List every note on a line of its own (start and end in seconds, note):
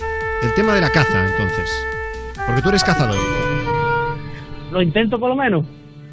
0.00 2.33 A4
2.37 2.61 G4
2.61 3.13 F#4
3.13 3.65 B4
3.65 4.16 A#4